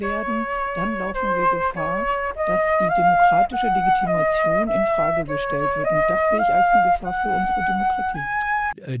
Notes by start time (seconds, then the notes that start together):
0.01 C#5
1.14 C5
1.75 C#5
2.35 D#5
2.89 F5
3.51 F#5
4.06 D#5
4.65 E5
5.27 C#5
5.84 D#5
6.38 F5
7.03 F#5
8.13 G#5